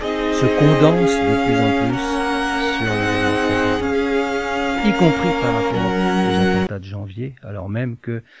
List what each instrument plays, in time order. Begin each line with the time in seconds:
0.00 cello C4, viola D#4, violin G#4 D#5
0.95 cello C#4, viola C#4, violin F5
1.88 cello A#3, violin A#4 F#5
2.86 cello C4, viola D#4, violin G#4
3.79 viola C#4, cello C#4, violin F5
4.77 cello A#3, violin A#4
5.74 cello F#3, violin F#5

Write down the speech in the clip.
se condense de plus en plus sur l'événement 13 novembre, y compris par rapport aux attentats de janvier, alors même que